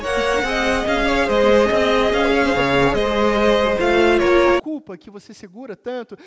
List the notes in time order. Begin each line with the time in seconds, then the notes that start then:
0.00 A#3 A#4 C#5 F#5
0.43 C4 G#4 D#5
0.86 C#4 F5
1.07 C#5
1.26 G#3 C5 D#5
1.68 C4 D#5
2.12 C#4 F5
2.34 C#5
2.45 C5
2.54 C#3 C#5
2.92 G#3 C5 D#5
3.78 A3 F4 F5
4.18 A#3 A#4 C#5